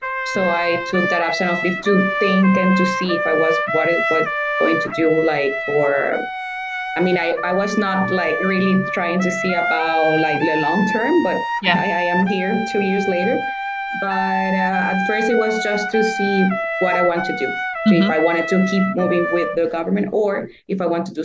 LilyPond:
\new Staff \with { instrumentName = "trumpet" } { \time 4/4 \tempo 4 = 98 c''4. d''8 e''4 d''4 | c''4 d''4 e''4 d''4 | e''2 fis''2 | d''2. e''8 f''8 |
g''4 a''4 ais''4 a''4 | g''2. a''4 | g''4 fis''4 g''4 e''4 | fis''4 e''2 d''4 | }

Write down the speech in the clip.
So I took that option of leave to think and to see if I was what it was going to do like for I mean I, I was not like really trying to see about like the long term, but yeah, I, I am here two years later. But uh, at first it was just to see what I want to do. Mm-hmm. If I wanted to keep moving with the government or if I want to do